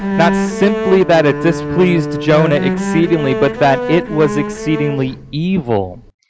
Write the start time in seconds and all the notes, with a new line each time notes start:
0.00 G3
0.49 A3
1.01 D3
2.30 E3
2.53 F#3
2.77 G3
3.05 A3
3.55 B3
4.06 G#3
4.55 A3